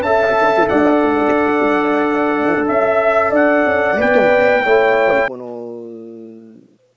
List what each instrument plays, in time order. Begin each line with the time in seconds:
0.00 tuba C#4, trombone A4, horn E5, trumpet A5
0.68 tuba D4, horn D5, trumpet F#5
2.67 tuba C#4, trumpet E5, horn E5
3.30 tuba D4, horn D5, trumpet F#5
3.65 tuba C#4
3.97 tuba B3, trombone B4, trumpet G5
4.63 tuba A3, trombone E4, horn C#5